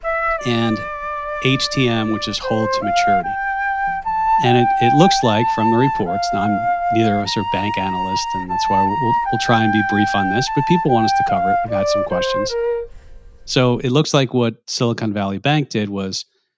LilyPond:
\new Staff \with { instrumentName = "flute" } { \time 4/4 \tempo 4 = 149 e''4 d''2.~ | d''2 c''4 f''4 | g''2 a''4 g''4~ | g''4 a''2 f''4~ |
f''2 ais''2~ | ais''4 a''4 ais''4 g''4~ | g''2 a''4 g''4 | f''4 d''4 c''4 ais'4 | }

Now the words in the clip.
and HTM, which is hold to maturity. And it, it looks like from the reports, now I'm neither of us are bank analysts, and that's why we'll, we'll try and be brief on this, but people want us to cover it. We've had some questions. So it looks like what Silicon Valley Bank did was